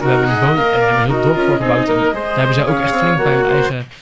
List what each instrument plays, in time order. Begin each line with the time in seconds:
0.00 bassoon D#4, viola F#4, oboe A#4, clarinet F#5
0.27 viola G#4, oboe D#5
0.54 bassoon A#3, viola A#4, clarinet F5
0.80 oboe D5
1.07 bassoon D#4, viola F#4, oboe A#4, clarinet D#5
1.34 bassoon C#4, viola F4
1.60 bassoon C4, viola D#4, oboe G#4
1.86 bassoon A#3, oboe A#4
2.11 bassoon G#3, viola G#4, oboe C5
2.65 bassoon C#4, oboe C#5, clarinet F5
2.91 bassoon C4
3.17 bassoon A#3, viola F#4, clarinet F#5
3.48 oboe C5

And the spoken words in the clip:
we hebben een boot en hebben een heel dorp voor gebouwd. En daar hebben zij ook echt flink bij hun eigen